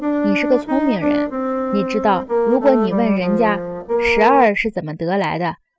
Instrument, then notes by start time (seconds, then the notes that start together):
bassoon
0.00 D4
0.67 D#4
1.00 D4
1.29 C4
2.28 A#3
2.59 A3
2.89 G3
3.19 F3
3.88 A#3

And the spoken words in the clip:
你是个聪明人，你知道，如果你问人家十二是怎么得来的，